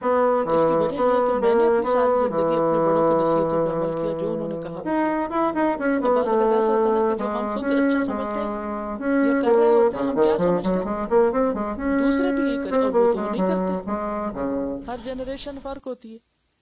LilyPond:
\new Staff \with { instrumentName = "bassoon" } { \time 4/4 \tempo 4 = 130 b4 e4 b4 ais4 | b4 e2.~ | e2~ e8 dis'4 e'8 | dis'8 cis'8 b8 a2 gis8~ |
gis8 cis'4 gis2 cis'8~ | cis'8 ais4 cis8 dis8 f8 fis8 gis8 | ais8 c'8 gis8 cis'2 c'8 | ais8 gis8 fis4 gis4 cis4 | }